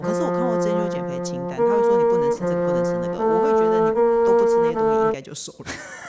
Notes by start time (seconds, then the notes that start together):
0.01 F3
1.56 A#3
2.40 F3
3.17 A3
3.94 A#3
4.73 A3